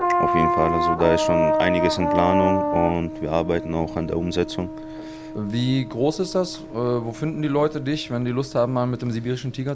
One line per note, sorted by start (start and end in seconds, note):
0.00 0.97 F4
1.01 1.98 D#4
1.98 2.93 D4
2.93 9.69 D#4